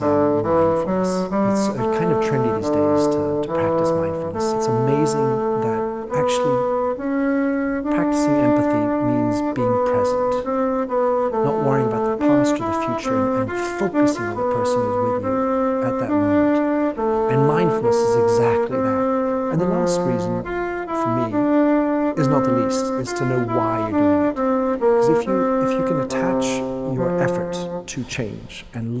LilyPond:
\new Staff \with { instrumentName = "bassoon" } { \time 4/4 \tempo 4 = 69 d8 e8 fis8 g8 a4 d4 | e4 a2 b4 | cis'4 d'2 b4 | c'8 b8 a4 d'8 e'8 c'8 f'8 |
d'16 f'16 b4 c'4 d'4 a8~ | a8 ais4 c'4 f4 f'8 | e'8 d'4 c'4 f'8 e'8 d'8 | c'8 ais8 c'4 c4 f4 | }